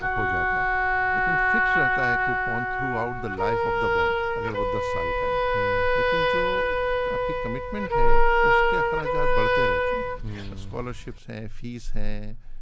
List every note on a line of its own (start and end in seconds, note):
0.00 3.37 F#4
3.37 4.50 A#4
4.53 7.89 B4
7.89 9.03 A#4
9.04 10.17 B4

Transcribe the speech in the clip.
ہو جاتا ہے لیکن فکس رہتا ہے coupon throughout the life of the bond اگر وہ دس سال کا ہے لیکن جو آپ کی کمٹمنٹ ہے اس کے اخراجات بڑھتے رہتے ہیں اسکالرشپس ہیں فیس ہیں